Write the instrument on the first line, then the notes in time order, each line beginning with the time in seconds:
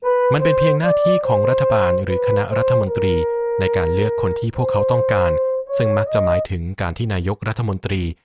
horn
0.02 B4
0.38 C5
0.82 D5
1.23 C5
2.06 B4
2.48 C5
2.86 A#4
4.54 C5
5.66 C#5
6.06 D#5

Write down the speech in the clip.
มันเป็นเพียงหน้าที่ของรัฐบาลหรือคณะรัฐมนตรีในการเลือกคนที่พวกเขาต้องการซึ่งมักจะหมายถึงการที่นายกรัฐมนตรี